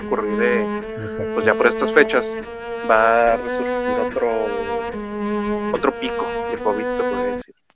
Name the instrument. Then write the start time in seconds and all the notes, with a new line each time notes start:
cello
0.00 G#3
0.82 A3
2.43 A#3
3.29 B3
4.12 A#3
4.92 G#3
5.77 A#3
6.58 B3